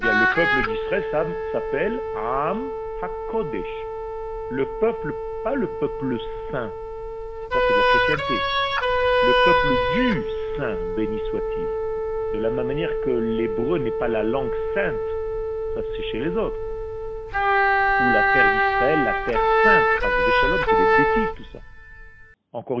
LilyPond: \new Staff \with { instrumentName = "oboe" } { \time 4/4 \tempo 4 = 90 fis'8 gis'8 a'2.~ | a'1~ | a'2.~ a'16 b'8.~ | b'16 cis''4 b'2 a'8.~ |
a'1~ | a'1~ | a'2 g'2~ | g'4 a'4 b'4 a'4 | }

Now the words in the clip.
bien, le peuple d'Israël s'appelle Am HaKodesh. Le peuple, pas le peuple saint. Ça, c'est de la chrétienté. Le peuple du saint, béni soit-il. De la même manière que l'hébreu n'est pas la langue sainte. Ça, c'est chez les autres. Ou la terre d'Israël, la terre sainte, Shalom, c'est des bêtises tout ça. Encore